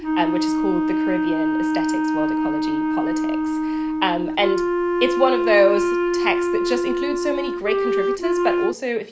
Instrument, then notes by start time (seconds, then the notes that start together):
clarinet
0.00 D#4
4.37 F4
7.63 G4
8.19 F4